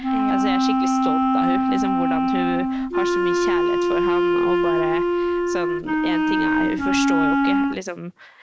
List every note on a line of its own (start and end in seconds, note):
0.00 2.90 C4
2.90 5.81 F4
5.84 6.77 D#4
6.77 7.74 C#4